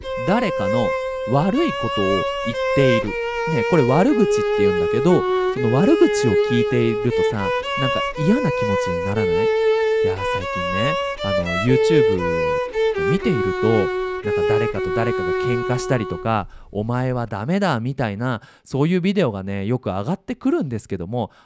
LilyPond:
\new Staff \with { instrumentName = "violin" } { \time 4/4 \tempo 4 = 118 c''2. cis''4~ | cis''4 c''4 ais'2 | gis'2 fis'4 gis'4~ | gis'2 a'8 b'8 cis''4 |
b'2 a'2 | b'8 cis''4. d''8 e''8 a'4 | b'4 a'8 g'8 fis'2 | gis'4 fis'2. | }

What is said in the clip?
誰かの悪いことを言っている。ね、これ悪口って言うんだけどその悪口を聞いているとさなんか嫌な気持ちにならない？いや最近ねあの YouTube をこう見ていると なんか誰かと誰かが喧嘩したりとかお前はダメだみたいなそういうビデオがねよく上がってくるんですけども